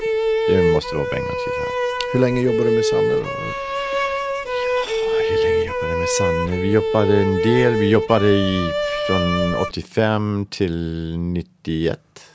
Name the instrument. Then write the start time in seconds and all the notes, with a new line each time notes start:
violin
0.00 A4
0.81 B4
2.46 A4
3.24 C#5
4.45 B4
4.87 A4
5.67 B4
6.50 A4
8.08 D5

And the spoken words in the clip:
Det måste vara Bengans gitarr. Hur länge jobbar du med Sanne då? Ja, Hur länge jobbade jag med Sanne? Vi jobbade en del. Vi jobbade i, från 85 till 91.